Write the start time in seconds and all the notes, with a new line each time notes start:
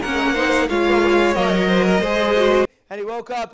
0.00 A#3 C#4 A#4 F#5
0.33 D#4 C5
0.68 G#3 F4 C#5 F5
1.33 F#3 A#4 D#5
1.68 C5
1.83 A#4
2.00 G#3 G#4 C5
2.36 F#4